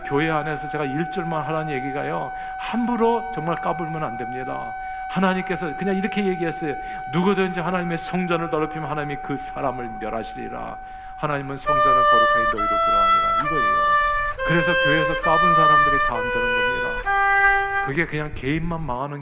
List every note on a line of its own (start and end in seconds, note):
0.00 11.64 F#5
11.65 12.55 D5
12.56 13.43 E5
13.43 14.33 D5
14.37 15.22 C5
15.22 16.12 D5
16.14 17.03 B4
17.04 17.94 G4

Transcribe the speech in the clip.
교회 안에서 제가 일절만 하라는 얘기가요. 함부로 정말 까불면 안 됩니다. 하나님께서 그냥 이렇게 얘기했어요. 누구든지 하나님의 성전을 더럽히면 하나님이 그 사람을 멸하시리라. 하나님은 성전은 거룩하니 너희도 그러하니라. 이거예요. 그래서 교회에서 까분 사람들이 다안 되는 겁니다. 그게 그냥 개인만 망하는